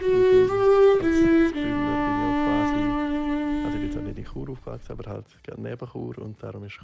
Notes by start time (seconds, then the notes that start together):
0.00 F#4
0.48 G4
1.01 E4
1.53 D4